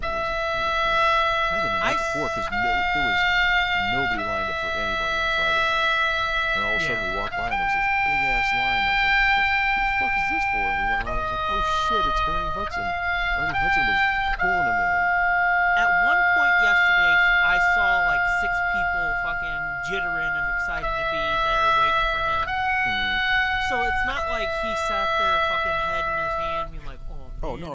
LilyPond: \new Staff \with { instrumentName = "oboe" } { \time 4/4 \tempo 4 = 72 e''2. f''4~ | f''4 e''2.~ | e''8. f''16 g''2.~ | g''4~ g''16 dis''2 f''8.~ |
f''16 g''4 f''2~ f''8.~ | f''1~ | f''4 e''2 fis''4~ | fis''4 e''2. | }